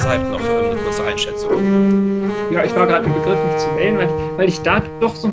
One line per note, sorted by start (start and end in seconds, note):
0.00 0.38 C4
0.39 0.75 A#3
0.75 1.51 G#3
1.55 2.27 G3
2.27 2.65 G#3
2.66 3.04 A#3
3.05 5.30 D#3